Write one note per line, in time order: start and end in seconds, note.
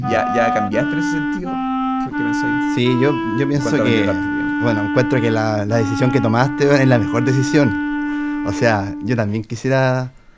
0.02 0.70 B3
0.70 1.41 D4
1.42 2.10 C4
2.10 2.80 D4
2.82 3.52 E4
3.56 5.65 D4
5.65 6.36 C#4
6.37 9.18 D4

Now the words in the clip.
¿Ya, ya cambiaste en ese sentido? ¿Qué, qué pensáis? Sí, yo, yo pienso que... bueno, encuentro que la, la decisión que tomaste es la mejor decisión. O sea, yo también quisiera